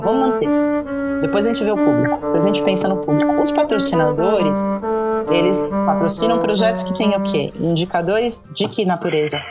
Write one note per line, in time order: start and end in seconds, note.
0.00 0.42 A3
0.42 0.84 D4
0.84 1.71 C#4
1.74 2.18 D4
2.20 3.06 D3
3.06 3.68 D4
3.68 3.90 C#4
3.91 4.13 B3
4.17 4.36 A3
4.36 4.80 G3
4.81 5.25 A3
5.25 5.69 D3
5.69 6.13 G3
6.17 6.56 E3
6.56 6.99 F#3
6.99 7.43 G3